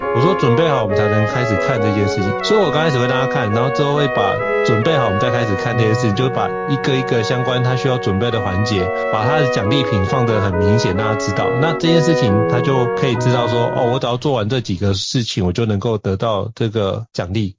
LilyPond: <<
  \new Staff \with { instrumentName = "trumpet" } { \time 4/4 \tempo 4 = 137 cis''2 dis''4 e''4 | fis''4. e''8 dis''2 | cis''4 dis''4 e''4 cis''4 | dis''2 cis''2~ |
cis''2. dis''4 | e''4 dis''4 cis''2 | b'4 e''2 dis''4 | cis''2 b'2 | }
  \new Staff \with { instrumentName = "horn" } { \time 4/4 gis'4 ais'8 cis''4 c''8 cis''4~ | cis''4 b'8 ais'8 b'2 | cis''4 b'2 cis''4~ | cis''8 b'16 ais'16 b'4 ais'2~ |
ais'2. b'4 | cis''4 b'2 ais'4 | gis'2 fis'2 | gis'4 fis'2. | }
  \new Staff \with { instrumentName = "trombone" } { \time 4/4 f'2 gis'2 | cis'4 fis'2.~ | fis'2 gis'4 fis'4~ | fis'1~ |
fis'1~ | fis'2 gis'4 fis'8 e'8 | dis'4 cis'2 b4~ | b4 ais4 dis'2 | }
  \new Staff \with { instrumentName = "tuba" } { \time 4/4 cis'8 c'8 ais4 gis4 cis'8 b8 | ais8 gis8 fis4 b2 | ais4 b8 ais8 gis4 ais4 | b4 b,4 fis2~ |
fis2. b4 | ais4 b4 e'8 cis'8 ais8 fis8 | gis4 cis'4 ais4 b4 | e4 fis4 b,2 | }
>>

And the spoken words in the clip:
我说准备好，我们才能开始看这件事情。所以我刚开始会让他看，然后之后会把。准备好，我们再开始看这件事情，就是把一个一个相关他需要准备的环节，把他的奖励品放得很明显，让他知道。那这件事情他就可以知道说，哦，我只要做完这几个事情，我就能够得到这个奖励。